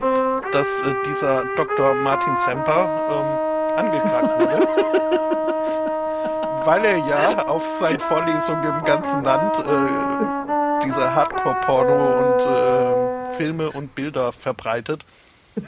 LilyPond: \new Staff \with { instrumentName = "trombone" } { \time 4/4 \tempo 4 = 143 c'4 g'2. | gis'4 f'4 dis'2~ | dis'1~ | dis'1~ |
dis'2. e'4~ | e'4 dis'8 cis'8 dis'4 cis'4~ | cis'4 d'4 e'4 fis'4 | b1 | }